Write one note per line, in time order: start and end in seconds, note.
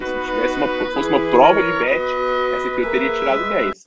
0.00 0.96 B3
0.00 0.92 D#4
0.00 0.91 F#4
0.00 1.39 B4
0.92 1.88 E3
0.92 1.86 E4
0.92 1.41 G#4
1.40 1.88 A#4
1.40 1.86 C#5
1.86 2.81 B3
1.86 2.80 F#4
1.86 3.73 B4
1.86 2.79 D#5
2.81 3.29 A#3
2.81 3.73 G#4
2.81 3.73 E5
3.29 3.73 G#3